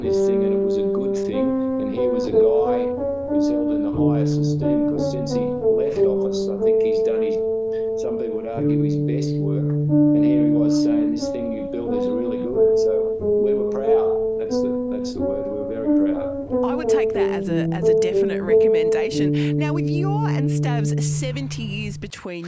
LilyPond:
\new Staff \with { instrumentName = "tuba" } { \time 4/4 \tempo 4 = 91 g2 c'4 b8 a8 | b8 cis'8 d'4 d4 d'8 cis'8 | b8 a8 g4 a2~ | a4 d2 d'4~ |
d'4 cis'4 b4 a4 | gis4 a4 b4 cis'4 | d'8 cis'8 b8 a8 g8 e8 a8 g8 | a4 d2. | }